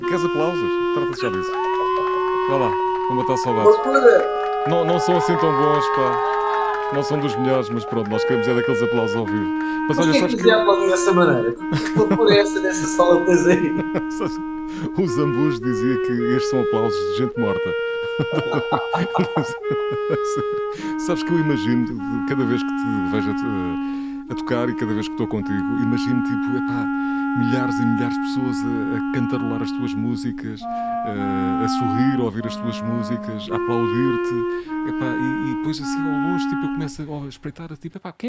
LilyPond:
\new Staff \with { instrumentName = "clarinet" } { \time 4/4 \tempo 4 = 52 f'4 fis'2 gis'4~ | gis'2. ais'4 | dis'4 f'4 dis'2~ | dis'4 f'8 fis'8 gis'4 ais'4~ |
ais'4 gis'4 dis'4 cis'4~ | cis'4 dis'4 cis'2~ | cis'2~ cis'8 ais8 c'4 | gis4 f'4 dis'4 cis'4 | }